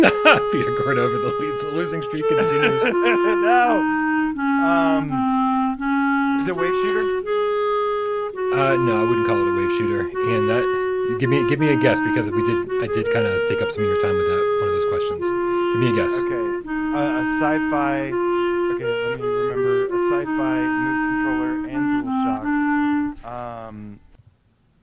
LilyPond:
\new Staff \with { instrumentName = "clarinet" } { \time 4/4 \tempo 4 = 83 gis'2. a'4 | f'4 dis'4 cis'4 c'4 | cis'4 fis'4 gis'4. fis'8 | f'2 fis'4. f'8 |
dis'4 f'8 fis'16 gis'16 ais'4 gis'4~ | gis'4 f'2 dis'4~ | dis'4 f'4 ais'8 gis'8 g'8 f'8 | dis'2 d'8 c'8 d'4 | }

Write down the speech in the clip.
Peter Cordova, the losing streak continues. no. Um, is it a wave shooter? Uh, no, I wouldn't call it a wave shooter. And that give me give me a guess because we did I did kind of take up some of your time with that one of those questions. Give me a guess. Okay, uh, a sci-fi. Okay, let me remember a sci-fi move controller and DualShock. Um,